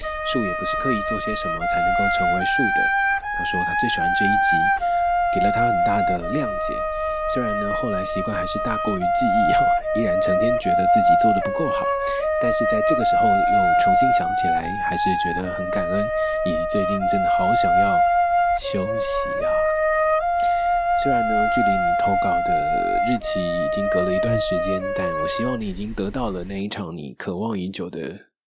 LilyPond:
\new Staff \with { instrumentName = "flute" } { \time 4/4 \tempo 4 = 75 dis''2 f''4 g''4 | gis''4 g''4 f''4.~ f''16 dis''16~ | dis''2.~ dis''16 f''8.~ | f''16 dis''4 f''4 cis''4 dis''8.~ |
dis''16 f''4. fis''8 gis''4 dis''8.~ | dis''4~ dis''16 f''2 cis''8.~ | cis''16 dis''4 f''2~ f''8.~ | f''4 dis''2 cis''4 | }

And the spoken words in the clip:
树也不是刻意做些什么才能够成为树的。”他说他最喜欢这一集，给了他很大的谅解。虽然呢，后来习惯还是大过于记忆哈，依然成天觉得自己做的不够好，但是在这个时候又重新想起来，还是觉得很感恩，以及最近真的好想要。休息呀！虽然呢，距离你投稿的日期已经隔了一段时间，但我希望你已经得到了那一场你渴望已久的